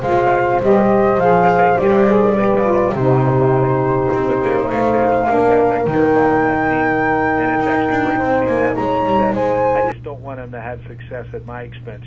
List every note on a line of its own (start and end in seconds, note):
0.00 0.60 G#3
0.00 0.61 F4
0.00 2.33 C5
0.00 0.60 F5
0.61 1.17 G3
0.61 1.19 G4
0.61 1.19 D#5
1.17 1.75 F3
1.17 1.78 G#4
1.17 1.77 F5
1.77 2.92 G3
1.77 2.06 G4
1.77 2.94 D5
2.06 2.35 G#4
2.34 2.63 G4
2.34 2.93 B4
2.63 2.92 F4
2.92 4.08 C3
2.92 5.27 D#4
2.92 4.69 G4
2.92 4.70 C5
4.13 4.41 C4
4.41 4.69 A#3
4.69 5.27 A3
4.69 5.27 C5
4.69 5.85 F5
5.27 5.86 A#3
5.27 5.85 D4
5.27 8.17 A#4
5.85 7.59 D#3
5.85 9.92 D#4
5.85 8.45 G5
7.59 7.88 D#4
7.90 8.20 D4
8.17 8.46 C4
8.17 8.75 C5
8.45 8.75 A#3
8.45 8.74 G#5
8.75 9.05 G#3
8.75 9.33 C#5
8.75 9.33 A#5
9.05 9.32 G3
9.32 9.90 G#3
9.32 9.92 C5
9.32 9.92 G#5